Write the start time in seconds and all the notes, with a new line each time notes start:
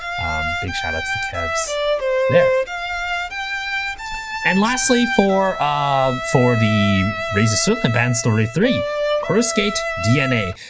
0.00 F5
0.67 G5
1.33 E5
1.67 D5
1.99 C5
2.66 F5
3.29 G5
3.98 A5
4.64 G5
5.28 E5
8.62 D5
9.22 E5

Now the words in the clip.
um, big shout outs to Kevs there. And lastly, for uh, for the Raise A Suilen Band Story 3, Chorusgate DNA.